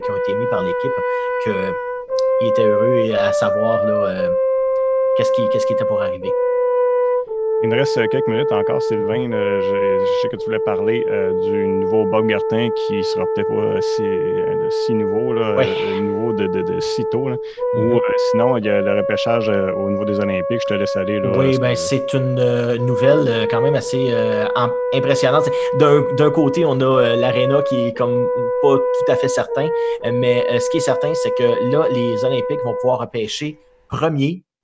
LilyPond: \new Staff \with { instrumentName = "horn" } { \time 4/4 \tempo 4 = 58 b'2 c''4 d''4 | c''2 b'4 a'4~ | a'4 b'4 a'2~ | a'1~ |
a'4 b'4 cis''2~ | cis''2 b'8 ais'8 b'4~ | b'2 cis''4 b'4~ | b'8 ais'8 b'2. | }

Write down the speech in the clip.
qui ont été mis par l'équipe, qu'il était heureux à savoir qu'est-ce qui, qui était pour arriver. Il nous reste euh, quelques minutes encore, Sylvain. Je, sais que tu voulais parler euh, du nouveau Bob Gartin qui sera peut-être pas si, euh, si nouveau, là, nouveau de, de, si tôt. Ou mm-hmm. sinon, il y a le repêchage au niveau des Olympiques. Je te laisse aller. Oui, ben, c'est une nouvelle quand même assez impressionnante. D'un côté, on a l'Arena qui est comme pas tout à fait certain, mais ce qui est certain, c'est que là, les Olympiques vont pouvoir repêcher premier,